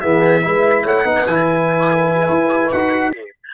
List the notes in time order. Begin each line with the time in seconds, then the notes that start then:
0.00 E3 B3 G#4 E5
0.42 G#3 E4 B4
0.83 A3 C#5 F#5
1.04 B3 D#4 B4
1.26 E3 E4 G#5
2.28 E4
2.71 D#4 F#4 F#5